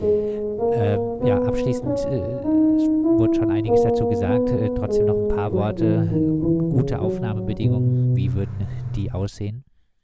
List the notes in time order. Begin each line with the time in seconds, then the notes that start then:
0.00 G#3
0.58 A#3
1.20 B3
1.85 C#4
2.43 D#4
3.03 E4
3.67 A#3
4.27 B3
4.87 G#3
5.51 F#3
5.77 E3
6.11 D#3
6.42 E3
6.71 C#3
7.00 F#3
7.62 B2